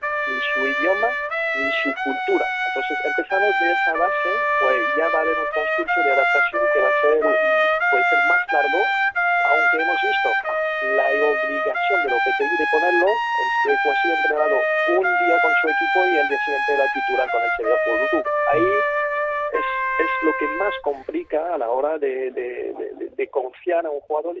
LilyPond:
\new Staff \with { instrumentName = "trumpet" } { \time 4/4 \tempo 4 = 92 d''2 e''4 fis''4~ | fis''4 g''4 d''2~ | d''8 dis''8 f''4 d''4 dis''4 | f''4 g''4 f''4 g''4 |
dis''2 f''8 g''8 gis''4 | ais''4 g''4 dis''4 f''4 | g''4 gis''4 g''8 f''8 dis''4 | d''2 c''2 | }